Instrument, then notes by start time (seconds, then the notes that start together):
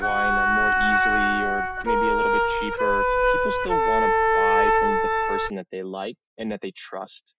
oboe
0.00 F#4
1.85 A#4
2.77 B4
3.68 A4